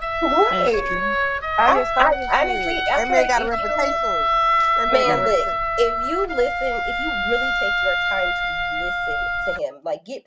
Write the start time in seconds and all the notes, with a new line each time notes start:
0.00 E5
0.72 C#5
1.41 D#5
1.74 E5
2.11 F#5
3.51 E5
6.28 F5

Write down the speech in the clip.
What? It's true. I, I I started shit. honestly, I That feel man like got a if you reputation. That man Man, look, reputation. if you listen, if you really take your time to listen to him, like get